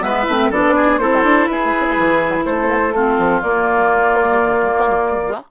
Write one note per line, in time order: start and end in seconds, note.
0.00 0.26 G#3
0.00 0.24 B3
0.00 0.50 B4
0.00 0.51 E5
0.28 0.50 A3
0.28 0.52 C4
0.50 0.99 B3
0.50 0.99 D4
0.50 0.74 A4
0.50 0.98 D5
0.75 0.99 G#4
0.98 1.23 C4
0.98 2.93 E4
0.98 1.49 A4
0.98 1.46 C5
1.23 1.47 D4
1.46 1.95 E4
1.46 2.45 G#4
1.46 2.43 B4
1.97 2.45 E3
2.45 3.17 A3
2.45 2.93 A4
2.45 2.92 C5
2.92 3.43 C4
2.92 5.34 F4
2.92 3.40 A4
3.17 3.42 F3
3.41 5.34 A#3
3.41 5.34 D5